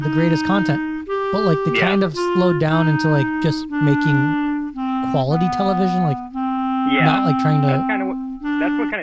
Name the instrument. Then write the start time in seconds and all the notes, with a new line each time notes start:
clarinet
0.00 D#4
1.06 G4
2.13 F4
2.64 D#4
3.68 D4
4.73 C4
5.26 B3
6.31 C4
8.40 D4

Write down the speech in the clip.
the greatest content. But like they Yeah. kind of slowed down into like just making quality television, like yeah. not like trying to that's kind of what that's what kind